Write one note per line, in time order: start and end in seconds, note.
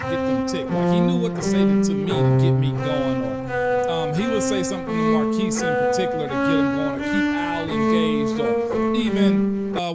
0.01 0.69 C4
0.69 1.39 F3
1.41 2.11 G3
2.11 2.78 C3
2.78 3.48 C4
3.48 4.17 B3
4.19 4.87 C4
4.87 5.57 A3
5.59 6.28 B3
6.28 6.98 C#4
6.98 7.68 D4
7.69 8.36 A3
8.36 8.71 A#3
8.73 9.05 A3
9.05 9.75 G3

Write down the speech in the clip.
get them tick like he knew what to say to, to me to get me going or um, he would say something to Marquise in particular to get him going or keep Al engaged or even uh,